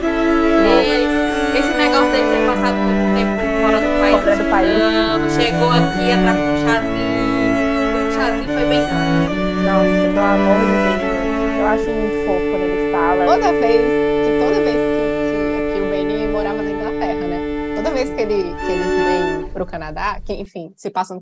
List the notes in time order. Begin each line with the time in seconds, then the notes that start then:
0.00 C#4 E4 A4 E5
0.85 D4 F#5
1.30 C#4
1.71 B3 B4
2.10 A3
2.53 G3 E5
3.39 A3 C#4 A4
3.80 B3 D4
4.22 C#4 E4
4.68 A3
5.07 D3 F#5
5.48 E3 D4
5.71 C#4
5.93 F#3 D4
6.37 D3
6.74 A2 C#4 E5
7.59 A3
8.45 D3 D4 F#5
8.88 E3 C#4
9.27 F#3 D4 D5
10.14 G3 B4 E5
10.98 A3 C#4 A4
11.83 D3 D4 F#5
18.57 D4 F#4 A5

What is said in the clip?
E esse negócio dele ter passado muito tempo fora do país. Fora do país. Chegou aqui atrás de um chazinho. O chazinho foi bem dado, filha. Nossa, pelo amor de Deus. Eu acho muito fofo quando ele fala. Toda vez que toda vez que, que, que o Benny morava na Inglaterra, né? Toda vez que ele, que ele vem para o Canadá, que, enfim, se passa no